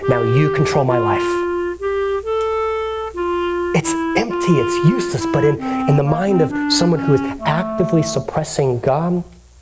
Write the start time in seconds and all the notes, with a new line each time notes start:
0.00 G4
0.86 F4
1.79 G4
2.23 A4
3.14 F4
3.80 E4
4.27 F4
5.16 E4
5.57 C4
6.02 A#3
6.26 C4
6.48 D4
6.91 C#4
7.37 A3